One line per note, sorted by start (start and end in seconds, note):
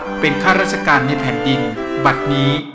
0.00 0.88 G3
0.00 0.90 D4
0.00 0.86 B4
0.00 0.89 G5
0.88 1.29 A3
0.88 1.31 C4
0.88 1.74 A4
0.88 1.76 F5
1.29 1.71 B3
1.29 1.74 D4
1.74 2.17 C4
1.74 2.18 E4
1.74 2.59 G4
1.74 2.59 E5
2.18 2.59 B3
2.18 2.59 D4